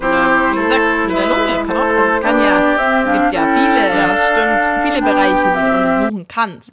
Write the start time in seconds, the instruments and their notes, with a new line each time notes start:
0.00 bassoon C4, clarinet E4, oboe G4, flute C5
0.55 bassoon A3, oboe A4
1.08 bassoon G#3, oboe B4, flute E5
1.67 bassoon A3, oboe A4, flute C5
2.21 bassoon B3, clarinet D4, oboe G4, flute D5
2.76 bassoon C4, clarinet C4, flute E5
3.05 clarinet D4, flute F5
3.31 bassoon C#4, clarinet E4, oboe A4, flute G5
3.87 bassoon D4, clarinet D4, flute F5
5.00 bassoon B3, oboe G4, flute G5
5.53 clarinet C4, flute E5
5.60 bassoon C4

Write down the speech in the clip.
Oder wie gesagt, mit der Lunge kann auch, also es kann ja, Ja. gibt ja viele, Ja, stimmt. viele Bereiche, die du untersuchen kannst.